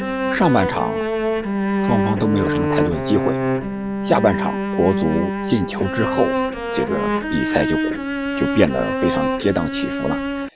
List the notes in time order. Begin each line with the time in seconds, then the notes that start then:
0.00 C4
0.39 B3
0.73 A3
1.44 G3
2.19 D3
2.92 C3
3.61 G3
5.84 C4
6.53 A#3
6.87 G#3
7.21 D#4
7.95 C#4
8.68 C4
9.42 C#4